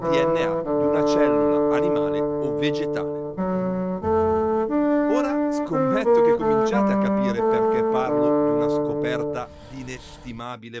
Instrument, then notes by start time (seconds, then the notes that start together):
bassoon
0.00 E3
0.63 D3
3.36 F#3
4.01 A3
4.67 D4
5.71 C4
6.03 A#3
6.39 A3
6.71 G3
7.36 A3
8.05 D3